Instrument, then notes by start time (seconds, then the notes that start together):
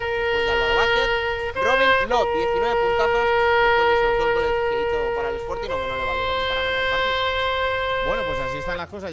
oboe
0.00 A#4
1.55 C5
2.09 A#4
5.68 C5